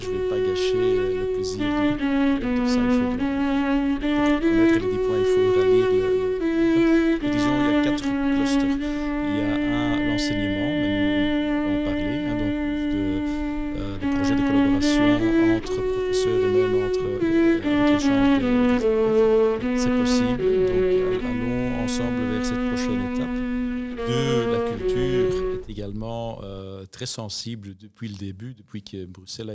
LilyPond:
\new Staff \with { instrumentName = "viola" } { \time 4/4 \tempo 4 = 75 fis'2 d'8 cis'8 b4 | cis'4 d'8 e'8 fis'2 | e'4 d'4 cis'4 d'4~ | d'1~ |
d'4. cis'4 d'8 e'8 fis'8~ | fis'4. e'8 d'8 cis'8 b8 a8~ | a8 b4 fis4 b4.~ | b2 ais4 fis4 | }